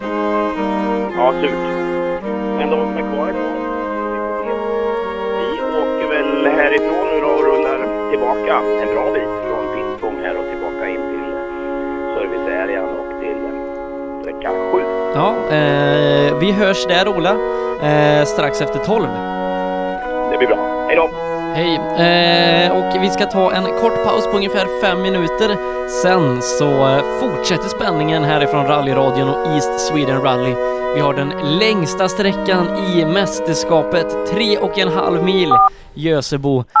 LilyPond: <<
  \new Staff \with { instrumentName = "flute" } { \time 4/4 \tempo 4 = 54 c''8 ais'8 gis'4 ais'4 c''4 | cis''4 c''4 ais'4 c''4~ | c''4 gis'2.~ | gis'4 e''4 dis''2 |
e''4 fis''2 gis''4 | fis''4 e''4 dis''2~ | dis''4 f''4 fis''4 dis''4 | cis''4 dis''4 b'4 ais'4 | }
  \new Staff \with { instrumentName = "violin" } { \time 4/4 dis'4 f'4 dis'2 | ais'4. gis'4 g'8 gis'4~ | gis'8 fis'8 f'2.~ | f'4 fis'2 b'4~ |
b'4 ais'4 b'2 | ais'4 cis''4 b'2~ | b'2 cis''4. b'8 | ais'2~ ais'8 gis'4 g'8 | }
  \new Staff \with { instrumentName = "horn" } { \time 4/4 gis8 ais8 c'4 ais4. gis8~ | gis8 g8 dis'2.~ | dis'4 cis'2.~ | cis'2 b4 fis'4 |
gis'4 cis'4 dis'4 e'8 dis'8 | cis'4 fis'2.~ | fis'4 gis'4 fis'2~ | fis'4 dis'2. | }
  \new Staff \with { instrumentName = "bassoon" } { \time 4/4 gis8 g8 f4 g4 gis4 | ais4 c'8 cis'8 dis'8 dis8 gis4 | gis,4 cis2.~ | cis4 ais4 b4. ais8 |
gis4 fis4 b4 e4 | fis4 gis16 ais8. b2 | a4 gis4 ais4 b4 | fis4 g4 gis4 dis4 | }
>>